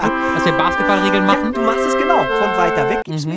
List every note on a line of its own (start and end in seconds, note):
0.00 0.75 C4
0.00 0.75 E4
0.00 1.49 G4
0.00 0.76 C5
0.75 1.51 B3
0.75 1.52 D4
0.75 1.52 D5
1.52 2.28 C4
1.52 2.26 G4
1.52 3.02 C5
1.52 2.29 E5
2.26 3.02 A3
2.26 3.02 A4
2.26 3.02 F#5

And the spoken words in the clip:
gut, dass wir Basketballregeln machen. Ja, du machst es genau. Von weiter weg gibt's Mhm.